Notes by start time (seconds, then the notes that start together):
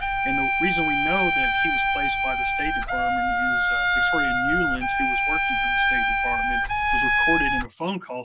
0.00 G5
2.87 F5
4.81 G5
6.68 G#5